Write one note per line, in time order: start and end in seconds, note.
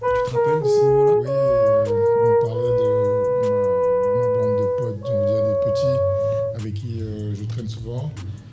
0.01 0.33 B4
0.33 0.61 A#4
0.61 1.23 G#4
1.25 1.87 C#5
1.87 2.49 A#4
2.50 5.00 B4
5.01 6.57 C#5